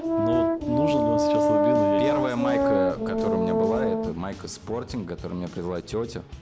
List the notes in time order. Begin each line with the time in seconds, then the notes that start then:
0.00 E4
0.60 D4
2.34 C#4
2.97 A3